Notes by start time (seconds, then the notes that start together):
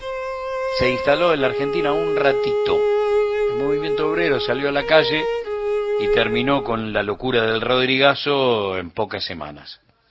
0.00 C5
1.35 G#4
4.79 A#4
5.44 G#4